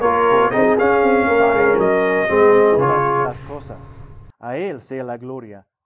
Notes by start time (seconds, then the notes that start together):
0.00 A#3 F4 A#4 C#5
0.50 C4 D#4 G#4 D#5
0.78 C#4 F5
1.02 C4
1.27 A#3 A#4
1.53 G#3
1.77 F#3 D#5
2.28 G#3 C4 G#4
2.77 C#3 F4 C#5